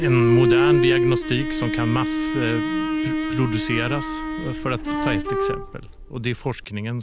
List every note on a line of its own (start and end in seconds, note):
0.00 1.21 F4
1.21 4.83 D#4
4.84 5.24 D4
5.24 5.64 G4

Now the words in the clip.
en modern diagnostik som kan massproduceras, eh, eh, för att ta ett exempel. Och Det är forskningen